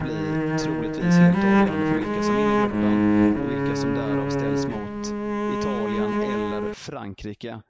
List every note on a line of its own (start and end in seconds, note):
0.00 1.00 D#3
1.01 1.33 F3
1.33 1.67 G3
1.68 2.01 D#3
2.03 2.70 G#3
2.71 3.35 G#2
3.35 4.70 C#3
4.72 6.74 G#3